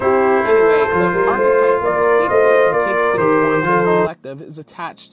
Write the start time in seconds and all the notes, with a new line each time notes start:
0.00 C4 E4 G4 C5
0.44 A3 A4
0.89 F3 F4
1.12 G3 A#4
1.35 A3 C5
1.80 A#3 A#4 D5
2.28 A3 C5 D#5
2.72 A#3 A#4 D5
3.17 D#3 G4 C5
3.62 F3 F4 A4
3.85 D#4